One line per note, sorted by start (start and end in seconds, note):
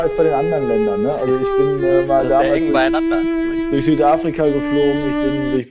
0.00 1.18 G#4
1.19 1.78 G4
1.78 2.07 F4
2.07 4.42 E4
4.42 5.59 D4